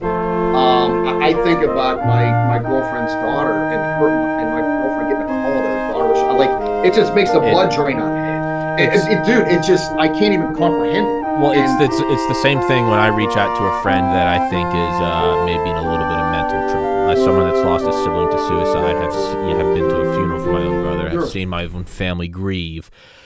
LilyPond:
<<
  \new Staff \with { instrumentName = "flute" } { \time 4/4 \tempo 4 = 91 c''2 d''8 dis''8 f''4 | g''1 | gis''4 g''4 f''2 | g''1 |
ais''4 g''4 ais''4 a''4 | ais''4 g''4 a''2 | g''4. f''8 e''4 d''4~ | d''8 c''8 ais'4 c''4 a'4 | }
  \new Staff \with { instrumentName = "viola" } { \time 4/4 f'2. ais'4~ | ais'1 | c''4 g'4 c''4 ais'4~ | ais'1~ |
ais'2 c''2 | d''4 c''2. | d''4 g'2. | a'4 g'2 f'4 | }
  \new Staff \with { instrumentName = "trombone" } { \time 4/4 a2 ais8 c'8 d'4 | dis'1~ | dis'2. d'4 | dis'1 |
ais4 dis'8 f'8 g'4 f'4~ | f'4 e'4 f'4. e'8 | d'2 c'4 d'4~ | d'2 c'2 | }
  \new Staff \with { instrumentName = "tuba" } { \time 4/4 f2 ais4 ais,4 | dis'4 dis4 dis'4 d'4 | c'4 ais4 gis4 ais4 | dis2. dis'4 |
d'4 dis'4 e'4 f'4 | ais4 c'4 f4 a4 | b2 c'4 b8 a8 | g8 fis8 g8 f8 e4 f4 | }
>>